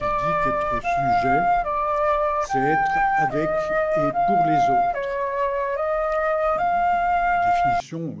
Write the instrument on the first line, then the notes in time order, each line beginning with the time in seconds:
flute
0.00 D5
0.83 F5
1.64 D5
2.48 G5
3.30 D#5
4.12 F5
4.94 C#5
5.76 D#5
6.58 F5